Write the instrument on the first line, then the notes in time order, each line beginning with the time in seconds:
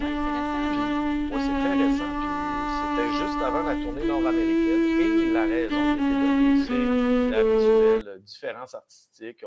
viola
0.00 D4
1.32 C#4
1.98 D4
4.02 E4
5.70 D4
5.97 C#4
6.68 B3
7.33 A3